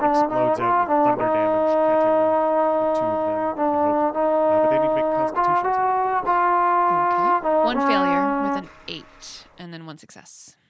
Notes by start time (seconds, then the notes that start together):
0.00 D4
0.29 D#4
0.59 F4
0.87 D4
1.19 D#4
3.56 D4
4.13 D#4
5.35 F4
5.63 F#4
6.25 F4
7.42 D#4
7.74 C#4